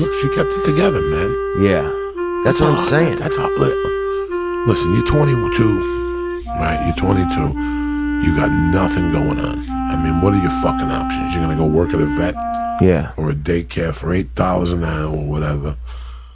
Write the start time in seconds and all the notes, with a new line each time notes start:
0.00 G4
2.14 F4
3.25 G4
4.28 F4
6.42 A#3
6.94 C4
7.52 D4
9.65 C4
11.80 D4
12.32 A#3